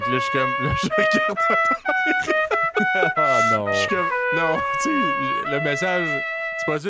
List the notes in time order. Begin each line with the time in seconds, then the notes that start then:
0.00 C#5
0.89 D#5
1.35 E5
1.84 F#5
2.26 D#5
2.50 E5
2.74 F#5
3.15 E5
3.65 D#5
3.88 C#5
4.10 B4
4.54 C#5
5.44 E5